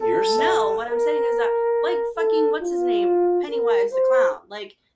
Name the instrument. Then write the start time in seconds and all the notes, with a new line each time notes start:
horn
0.00 A4
0.88 A#4
2.16 A4
2.60 F4
3.48 A#4
3.91 C5